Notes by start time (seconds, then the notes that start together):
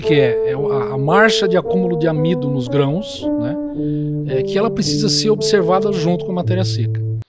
0.02 A3
0.56 G#3
1.07 A3
1.64 A#3
2.15 B3
2.65 C#4
3.22 D4
3.75 D3
4.29 G3
4.84 D3
5.36 A3
6.43 A2